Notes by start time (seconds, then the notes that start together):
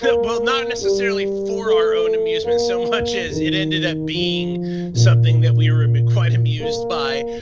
0.01 A#3
0.81 G3
1.63 A3
2.44 A#3
3.31 D#3
4.13 F3
4.94 A#2
6.60 A#3